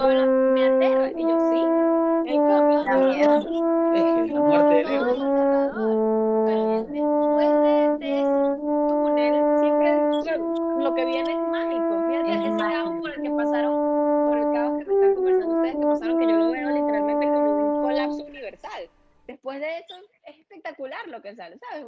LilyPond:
\new Staff \with { instrumentName = "horn" } { \time 4/4 \tempo 4 = 105 c'2 e'2 | d'4 c'8 d'8 e'4. d'8~ | d'8 cis'16 b16 cis'4 a2 | d'2 cis'4 d'4~ |
d'2 e'2~ | e'2. d'4~ | d'2 g'8 fis'8 e'8 d'8 | e'4 d'2. | }